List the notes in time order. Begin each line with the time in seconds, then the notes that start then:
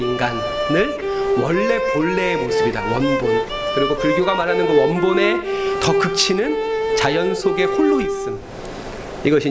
0.00 D5
1.00 G4
1.52 C5
2.00 A#4
2.48 A4
2.75 A#4
2.99 C5
3.22 A4
3.49 D5
3.97 C5
4.21 A#4
4.46 A4
4.95 F4
5.44 G4
6.43 A4
7.41 G4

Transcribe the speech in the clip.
인간을 원래 본래의 모습이다. 원본. 그리고 불교가 말하는 그 원본의 더 극치는 자연 속의 홀로 있음. 이것이